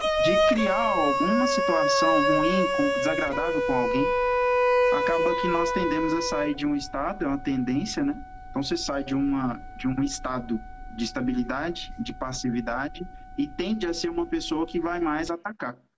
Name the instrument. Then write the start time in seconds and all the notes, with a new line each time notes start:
violin
0.00 D#5
0.57 C#5
3.32 B4
6.54 F#5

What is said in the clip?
de criar alguma situação ruim, com, desagradável com alguém, acaba que nós tendemos a sair de um estado, é uma tendência, né? Então você sai de, uma, de um estado de estabilidade, de passividade, e tende a ser uma pessoa que vai mais atacar.